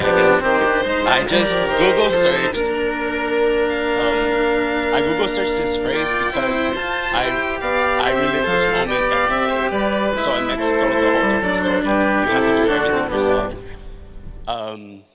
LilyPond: <<
  \new Staff \with { instrumentName = "violin" } { \time 4/4 \tempo 4 = 142 g'4 c''2 d''4 | c''2 ais'2~ | ais'8. f''2.~ f''16~ | f''2 g''2 |
a''4 g''4 f''4 e''4 | f''4 g''8 f''8 e''4 d''4 | e''4 c''2 d''8 c''8 | b'4 a'2 g'4 | }
  \new Staff \with { instrumentName = "oboe" } { \time 4/4 d'4 g'4 c''4 ais'4~ | ais'4 a'4 ais'2~ | ais'1~ | ais'2 d''4 c''4~ |
c''2 d''4 c''4~ | c''4 d''4. c''8 b'4~ | b'4 a'2. | g'2 fis'4 d'4 | }
  \new Staff \with { instrumentName = "cello" } { \time 4/4 b4 c'8 d'8 dis'8 f'8 g'4~ | g'4 f'8 dis'8 d'2~ | d'1~ | d'2 f'4 e'4 |
f'4 g'2. | a'4 g'2. | e'2. d'4~ | d'4 e'4 d'8 c'8 b4 | }
  \new Staff \with { instrumentName = "bassoon" } { \time 4/4 f4 dis4 gis4 g8 f8 | dis4 f4 ais2~ | ais1~ | ais2. c'4 |
f'4 e'4 b4 c'4 | f4 b4 c'4 g4 | gis4 a4. g8 fis4 | g4 c4 d4 g,4 | }
>>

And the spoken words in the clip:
I guess. I just Google searched. Um, I Google searched this phrase because I've I relive this moment every day. So in Mexico, it's a whole different story. You have to do everything yourself. Um,